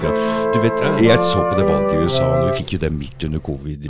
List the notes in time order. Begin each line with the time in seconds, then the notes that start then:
0.00 A3 E4 A4 C5
0.79 G3
1.01 F3 F4 D5
1.54 G3 G4 B4
2.04 C3 C5
2.11 E5